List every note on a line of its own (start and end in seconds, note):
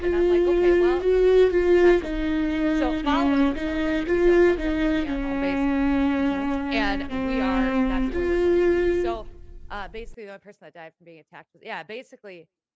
0.00 1.00 F4
1.00 1.50 F#4
1.50 2.01 F4
2.02 3.04 D#4
3.04 3.55 C#4
3.55 4.05 D#4
4.06 4.57 F4
4.57 5.06 D#4
5.06 7.09 C#4
7.09 8.10 C4
8.13 9.14 F4